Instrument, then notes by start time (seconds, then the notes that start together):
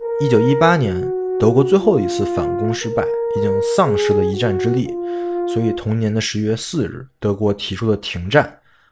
horn
0.00 A#4
0.76 F#4
1.78 F4
2.81 A#4
3.82 G#4
4.33 F#4
4.84 F4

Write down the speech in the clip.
一九一八年，德国最后一次反攻失败，已经丧失了一战之力。所以，同年的十月四日，德国提出了停战，